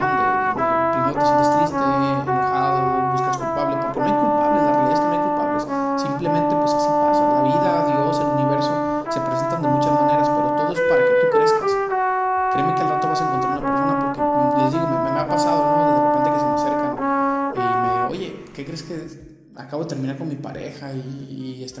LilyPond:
\new Staff \with { instrumentName = "trombone" } { \time 4/4 \tempo 4 = 106 fis'4 e'4 d'4 cis'4 | fis'2 e'4 d'4~ | d'2 cis'4 d'4~ | d'1 |
e'4 d'2 b'4 | a'8 g'8 fis'2. | cis'4 d'4 e'4 d'4~ | d'2 cis'4 fis'4 | }